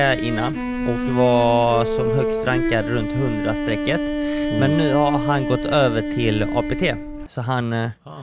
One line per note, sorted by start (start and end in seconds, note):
0.00 0.54 D#4
0.54 1.66 B3
1.69 2.51 A3
2.51 2.78 E4
2.78 7.26 D4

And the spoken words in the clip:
innan och var som högst rankad runt 100-strecket. Mm. Men nu har han gått över till APT. Så han, uh,